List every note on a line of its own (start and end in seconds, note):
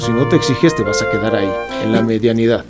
0.00 0.41 A#2
0.00 1.68 F4
0.00 0.81 A#4
0.00 0.64 D5
0.41 0.83 A#3
0.65 0.84 D#5
0.82 1.25 A3
0.82 1.24 C5
0.82 1.24 F5
1.24 1.68 A#3
1.24 1.69 D5
1.24 2.08 G5
1.68 2.09 C4
1.68 2.09 E4
1.68 1.90 C5
1.90 2.09 G4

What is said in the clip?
Si no te exiges, te vas a quedar ahí, en la ¿Y, medianidad.